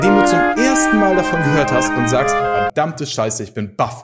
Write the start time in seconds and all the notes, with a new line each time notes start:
0.00 D4 F4 A#4 F5
0.28 G#4
0.53 D#4 G4 G5
1.09 G#3 C5
1.34 D4 B4
1.63 D#4 C5
1.89 D#5
2.16 G#4 D5 F5
2.43 C5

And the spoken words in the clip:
denen du zum ersten Mal davon gehört hast und sagst, verdammte Scheiße, ich bin baff.